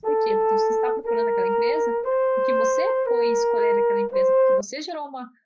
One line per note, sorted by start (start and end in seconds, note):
0.03 1.04 A4
1.04 2.04 A#4
2.04 3.06 C5
3.06 4.09 A#4
4.12 4.61 C5